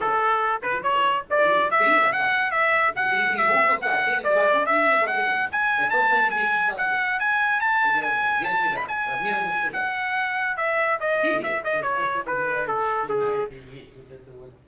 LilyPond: \new Staff \with { instrumentName = "trumpet" } { \time 4/4 \tempo 4 = 142 a'4. b'8 cis''4 d''4 | e''4 fis''4 e''4 fis''4 | e''4 fis''4 d''4 e''4 | fis''4 gis''4 a''4 gis''4 |
fis''4 gis''4 a''4 gis''4 | a''8. b''16 gis''2 fis''4~ | fis''4 e''4 dis''4 e''8 dis''8 | cis''4 b'4 a'4 gis'4 | }